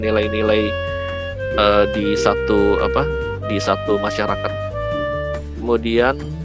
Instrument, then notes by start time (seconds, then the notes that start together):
clarinet
0.00 C#5
1.36 C5
2.01 A#4
3.41 D#5
4.72 D5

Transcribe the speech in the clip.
nilai-nilai uh, di satu apa di satu masyarakat. Kemudian